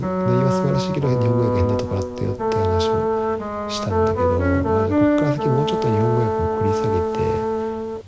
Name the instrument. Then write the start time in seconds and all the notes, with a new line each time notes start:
bassoon
0.01 F#3
0.99 B2
2.38 A3
3.38 G#3
3.89 A3
4.14 B3
4.38 C#4
4.63 A3
4.89 D4
5.37 A3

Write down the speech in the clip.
内容は素晴らしいけど日本語訳変なところあったよって話をしたんだけどまあじゃあここから先もうちょっと日本語訳も掘り下げて